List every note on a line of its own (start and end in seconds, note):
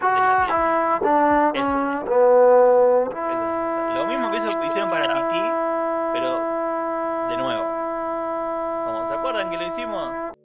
0.01 0.49 F#4
0.49 1.01 E4
1.03 1.54 D4
1.54 2.05 C#4
2.07 3.10 B3
3.11 10.34 E4